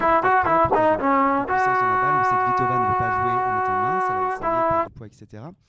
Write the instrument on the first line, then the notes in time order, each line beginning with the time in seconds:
trombone
0.00 E4
0.23 F#4
0.45 E4
0.74 D#4
0.99 C#4
1.48 F#4
4.42 E4